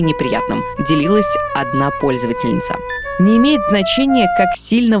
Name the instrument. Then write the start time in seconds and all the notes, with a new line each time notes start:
flute
0.01 B4
0.76 C#5
1.02 D5
1.49 C#5
1.99 B4
3.03 C#5
3.52 D5
3.80 E5
4.07 F5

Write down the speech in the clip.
неприятным, делилась одна пользовательница. Не имеет значения, как сильно